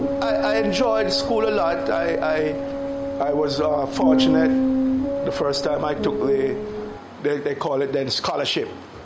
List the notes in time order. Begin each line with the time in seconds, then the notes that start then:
0.00 C#4
3.99 C4
4.99 C#4
5.97 G#3